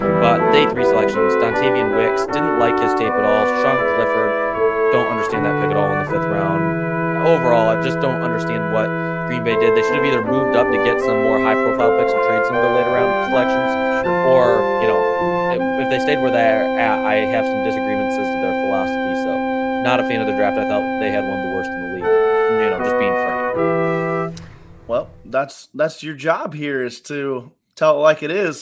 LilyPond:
<<
  \new Staff \with { instrumentName = "trumpet" } { \time 4/4 \tempo 4 = 79 e'4 b'2 a'4 | d''2 cis''4 b'8 d''8 | b'1~ | b'8 c''4 d''4 e''4 f''8~ |
f''8 g''2 a''4.~ | a''8 g''2.~ g''8~ | g''1~ | g''4 fis''4 dis''4 e''4 | }
  \new Staff \with { instrumentName = "horn" } { \time 4/4 b4 e'8 fis'8 g'4 fis'4 | b'2 a'2 | gis'1~ | gis'8 a'4 g'2 c''8~ |
c''8 d''4 c''2~ c''8~ | c''1~ | c''1~ | c''2 b'2 | }
  \new Staff \with { instrumentName = "trombone" } { \time 4/4 g8 a8 b8 c'8 d'8 e'8 fis'4~ | fis'4 e'2 fis'4 | e'1~ | e'4. d'4 c'4. |
f'4. e'4 f'4.~ | f'8 e'2.~ e'8~ | e'1~ | e'4 a'4 fis'4 g'4 | }
  \new Staff \with { instrumentName = "tuba" } { \time 4/4 e8 fis8 g8 a8 b8 cis'8 d'4 | b4 gis4 a4 d4 | e1~ | e8 a8 b8 c'8 b8 c'4 a8~ |
a8 ais8 g8 c'4 f8 g8 a8 | f8 c'2.~ c'8~ | c'1~ | c'4 a4 b4 e4 | }
>>